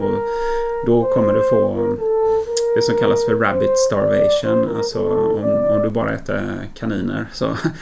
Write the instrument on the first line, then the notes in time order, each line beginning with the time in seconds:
horn
0.00 A#4
1.00 C5
1.75 A#4
1.98 A4
2.45 A#4
3.45 C5
3.94 D5
4.43 C5
4.66 A#4
4.92 A4
5.41 D5